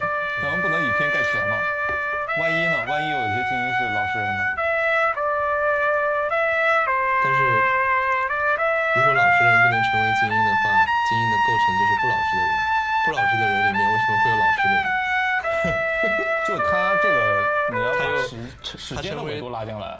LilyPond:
\new Staff \with { instrumentName = "trumpet" } { \time 4/4 \tempo 4 = 105 d''1 | e''4 fis''2. | e''4 d''2 e''4 | c''2~ c''8 d''8 e''4 |
f''4 g''4 a''4 ais''4~ | ais''4 a''2 g''4 | a''4. g''8 fis''4 e''4~ | e''4 d''2 b'4 | }